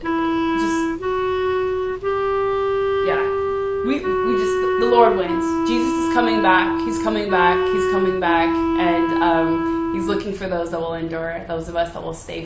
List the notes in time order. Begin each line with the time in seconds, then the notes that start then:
0.02 E4
0.99 F#4
2.00 G4
4.00 F#4
5.24 E4
7.25 F#4
8.22 E4